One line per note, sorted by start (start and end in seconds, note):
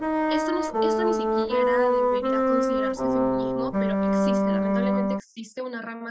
0.00 0.72 D#4
0.72 1.46 A3
1.48 2.21 B3
2.21 2.95 C4
2.96 3.70 C3
3.72 5.20 G3